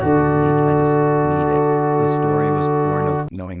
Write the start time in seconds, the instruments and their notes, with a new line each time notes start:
0.00 tuba D3, trombone F#4, horn A4, trumpet D5